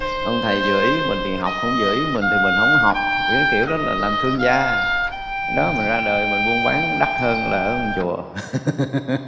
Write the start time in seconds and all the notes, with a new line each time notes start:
0.00 C5
1.44 D#5
2.21 F5
2.93 G5
3.66 D#5
4.38 F5
5.11 G5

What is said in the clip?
Ông thầy vừa ý mình thì học không vừa ý mình thì mình không học. Cái kiểu đó là làm thương gia đó, mình ra đời mình buôn bán đắt hơn là ở một chùa.